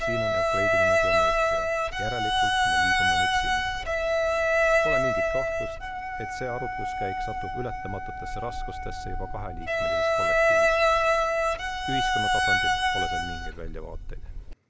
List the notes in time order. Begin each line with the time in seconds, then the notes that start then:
0.00 E5
1.91 F#5
3.85 E5
5.79 F#5
9.66 E5
11.58 F#5